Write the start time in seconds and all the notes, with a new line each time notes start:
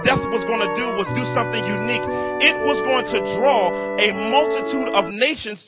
0.00 F#3 C#4 A#4 C#5
0.54 D4
0.79 E4
1.04 B2 D4 F#4 B4
2.04 B3 D5
2.59 A3
3.07 G3 B4 E5
4.10 A3 C#4 A4
4.60 E4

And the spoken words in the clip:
death was going to do was do something unique. It was going to draw a multitude of nations